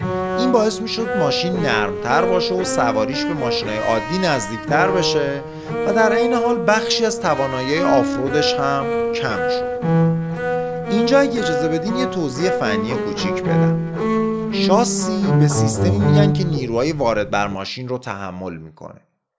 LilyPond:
\new Staff \with { instrumentName = "double bass" } { \time 4/4 \tempo 4 = 116 fis2 b4 gis4 | ais4 c'4 d'8 ais8 dis'4~ | dis'4 dis2 ais4~ | ais2 dis'4 cis'4 |
b4 ais4 b4 e4 | b4 ais4 b4 fis4 | b8 a8 gis8 fis8 e4 a4 | g4 fis8 d8 a,8 g,8 d4 | }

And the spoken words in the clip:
این باعث می‌شد ماشین نرمتر باشه و سواریش به های عادی نزدیکتر بشه و در عین حال بخشی از توانایی آفرودش هم کم شد. اینجا اگه اجازه بدین یه توضیح فنی کوچیک بدم. شاسی به سیستمی میگن که نیروهای وارد بر ماشین رو تحمل می‌کنه.